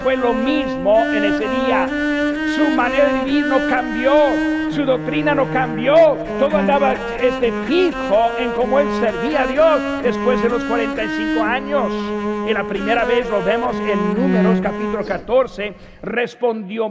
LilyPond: \new Staff \with { instrumentName = "cello" } { \time 4/4 \tempo 4 = 127 c'2 d'4 c'4 | d'4 dis'4 c'4 d'4 | dis'2 dis2~ | dis4~ dis16 gis8 g8 gis8 ais8 c'8 gis16~ |
gis16 cis'8 c'8 ais4 gis4 ais8 c'16~ | c'16 cis'4 gis4 cis'4 dis'8.~ | dis'16 gis2~ gis8. cis'8 b8 | ais4 gis4 fis4 gis4 | }